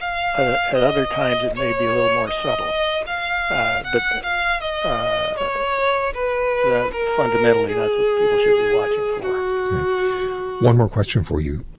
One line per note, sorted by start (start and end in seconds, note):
0.00 0.74 F5
0.74 1.51 D#5
1.56 2.27 C#5
2.27 3.03 D#5
3.06 3.83 F5
3.84 4.22 F#5
4.23 4.60 F5
4.60 5.36 D#5
5.36 6.13 C#5
6.14 6.91 B4
6.92 7.67 A#4
7.67 9.21 G#4
9.22 10.76 F#4